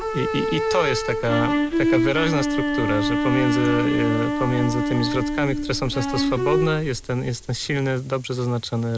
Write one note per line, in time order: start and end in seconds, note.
0.00 1.27 A4
1.27 1.70 D4
1.71 2.13 E4
2.13 5.91 D4
5.91 6.34 C#4
6.36 6.78 F#4